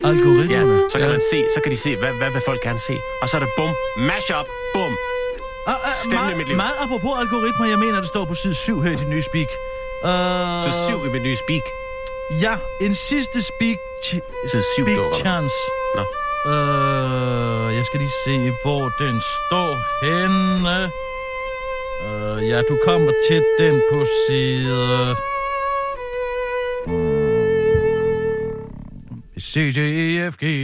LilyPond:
\new Staff \with { instrumentName = "viola" } { \time 4/4 \tempo 4 = 67 f'8 g'8 a'4 b'4 c''4~ | c''4 b'4 c''2 | d''4 c''2.~ | c''1 |
b'4 c''4 d''4 c''4~ | c''4 d''2 c''4~ | c''4 a'2~ a'8 b'8 | cis''4 b'4 a'2 | }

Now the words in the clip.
Algoritmerne. Ja, så kan Ja. man se, så kan de se, hvad, hvad vil folk gerne se. Og så er det bum, mash up, bum. Ah, ah, Stemmen i meget, mit liv. meget apropos algoritmer, jeg mener, det står på side 7 her i din nye speak. Uh, Så syv i mit nye speak. Ja, en sidste speak, Side syv, speak chance. Nå. Uh, jeg skal lige se, hvor den står henne. Uh, ja, du kommer til den på side... Mm, C, D, E, F, G,